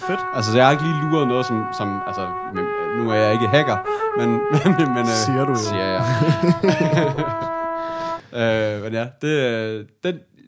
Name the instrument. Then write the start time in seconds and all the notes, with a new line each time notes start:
trombone
0.01 F#4
2.55 G#4
3.08 F#4
3.84 G#4
3.98 A4
4.11 G#4
4.63 F#4
5.63 E4
6.63 D#4
7.17 E4